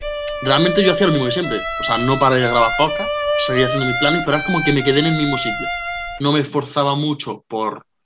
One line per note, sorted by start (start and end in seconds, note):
0.01 1.42 D5
1.42 2.37 E5
2.39 2.86 F5
2.87 3.54 D5
3.54 3.77 D#5
3.77 4.25 F5
4.29 4.77 G5
4.77 6.20 F5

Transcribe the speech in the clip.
realmente yo hacía lo mismo que siempre. O sea, no paré de grabar podcast, seguía haciendo mis planes, pero es como que me quedé en el mismo sitio. No me esforzaba mucho por...